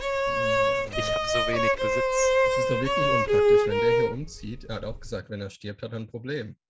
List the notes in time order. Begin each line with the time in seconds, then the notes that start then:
0.00 C#5
0.92 D#5
1.55 C#5
1.77 C5
2.84 C#5
3.27 G#4
3.70 A#4